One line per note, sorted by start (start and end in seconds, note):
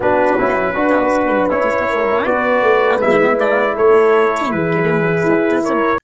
0.00 0.37 B3
0.00 0.38 D4
0.00 0.73 F#4
0.00 1.50 B4
0.38 0.75 C#4
0.38 0.74 E4
0.74 1.50 D4
0.74 1.49 F#4
0.74 1.89 B4
1.49 2.25 C#4
1.49 2.24 E4
1.49 2.25 C#5
1.89 2.25 A#4
2.25 2.62 B3
2.25 3.00 F#4
2.25 3.74 B4
2.25 3.00 D5
2.62 2.99 A3
3.00 3.77 G#3
3.00 5.98 E4
3.00 3.38 E5
3.39 3.76 D5
3.74 4.51 A3
3.74 4.49 A4
3.74 4.51 C#5
4.51 5.23 E3
4.51 5.62 G#4
4.51 5.63 B4
5.23 5.98 E4
5.62 5.98 A#4
5.62 5.98 C#5